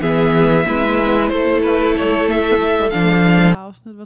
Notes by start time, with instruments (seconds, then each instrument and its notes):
0.00 cello E3, viola B3, violin G#4 E5
0.65 cello G#3, viola E4, violin B4
1.28 cello A3, violin A4 C5
1.62 violin B4
1.96 violin C#5
2.30 violin E5
2.90 cello F3, viola D4, violin F5